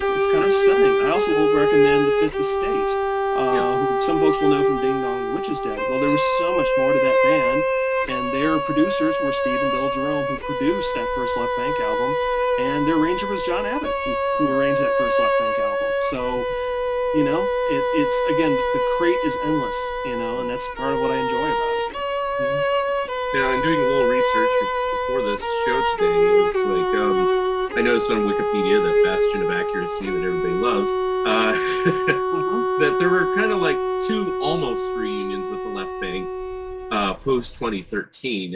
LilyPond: \new Staff \with { instrumentName = "violin" } { \time 4/4 \tempo 4 = 52 g'4 gis'4 g'2~ | g'4 c''2 cis''4~ | cis''4 b'2. | cis''2 b'2~ |
b'2 ais'4 cis''4 | b'2 ais'8 gis'8 fis'4 | gis'2 fis'2~ | fis'1 | }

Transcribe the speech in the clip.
It's kind of stunning. I also will recommend The Fifth Estate. Uh, yeah. who some folks will know from Ding Dong the Witch is Dead. Well, there was so much more to that band, and their producers were Steve and Bill Jerome, who produced that first Left Banke album, and their arranger was John Abbott, who who arranged that first Left Banke album. So, you know, it, it's again the crate is endless, you know, and that's part of what I enjoy about it. Mm-hmm. Now, in doing a little research before this show today, is like um, I noticed on Wikipedia that bastion of accuracy that everybody loves. Uh, mm-hmm. that there were kind of like two almost reunions with the left banke uh, post 2013.